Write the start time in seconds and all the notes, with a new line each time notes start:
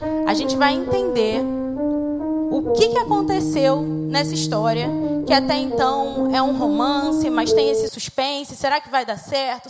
0.01 D#4
0.42 C4
0.86 B3
1.32 C4
1.76 D4
2.19 D#4
2.65 A#3
3.05 D#3
4.83 D#4
5.01 D4
5.26 C4
5.69 A#3
6.15 C4
6.58 D4
7.01 D#4
7.46 A3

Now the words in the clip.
a gente vai entender o que, que aconteceu nessa história, que até então é um romance, mas tem esse suspense: será que vai dar certo?